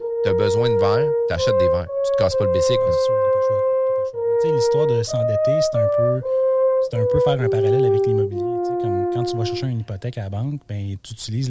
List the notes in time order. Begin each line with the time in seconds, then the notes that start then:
0.00 A#4
1.36 C5
1.85 C#5
2.30 C5
4.13 A#4
5.07 D#5
5.73 D5
6.21 C5
6.92 B4
7.38 G4
8.31 F4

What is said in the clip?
tu as besoin de verres, tu achètes des verres. Tu te casses pas le bicycle. Ah, c'est sûr, t'as pas le choix. T'as pas le choix. Mais tu sais, l'histoire de s'endetter, c'est un peu. C'est un peu faire un parallèle avec l'immobilier. Tu sais, comme quand tu vas chercher une hypothèque à la banque, ben, tu utilises